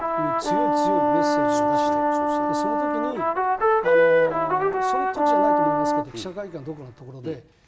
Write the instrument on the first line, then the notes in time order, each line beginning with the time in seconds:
trombone
0.00 E4
0.44 D4
3.15 E4
3.36 F#4
3.60 A4
3.84 B4
4.30 E4
4.49 F#4
4.60 G4
4.72 F#4
5.16 D4